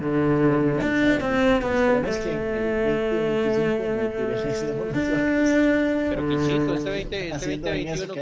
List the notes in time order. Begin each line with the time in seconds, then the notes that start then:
0.00 D3
0.81 D4
1.20 C4
1.62 B3
2.06 A3
4.94 D4
6.15 D3